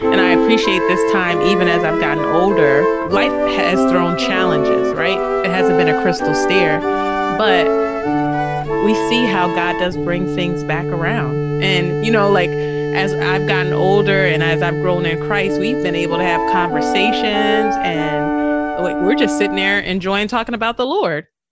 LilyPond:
<<
  \new Staff \with { instrumentName = "flute" } { \time 4/4 \tempo 4 = 97 a'4 c''4 d''4 e''8 d''8 | c''4 d''4 e''4 d''4 | e''4 fis''4 g''4 fis''4 | e''4 fis''4 a''2 |
fis''1~ | fis''1~ | fis''2 a''4 fis''4 | g''4 fis''2. | }
  \new Staff \with { instrumentName = "viola" } { \time 4/4 e'4 a'4 b'2 | a'4 g'2 fis'4 | g'4 a'4 g'4 d''4 | a'4. b'8 cis''2 |
a'1~ | a'1~ | a'1~ | a'1 | }
  \new Staff \with { instrumentName = "saxophone" } { \time 4/4 c'4 e'4 f'4 e'4~ | e'4 d'4 c'8. b16 a4 | b4 c'4 d'2 | cis'4 d'4 e'2 |
d'1~ | d'1~ | d'2 e'4 d'4 | cis'4 d'2. | }
  \new Staff \with { instrumentName = "tuba" } { \time 4/4 a2 gis2 | a4 b4 c'2 | b4 a4 b4 g4 | a4 d4 a2 |
d1~ | d1~ | d4 d'4 cis'4 b4 | a4 d'2. | }
>>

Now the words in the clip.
And I appreciate this time, even as I've gotten older. Life has thrown challenges, right? It hasn't been a crystal stair, but we see how God does bring things back around. And, you know, like as I've gotten older and as I've grown in Christ, we've been able to have conversations and like we're just sitting there enjoying talking about the Lord.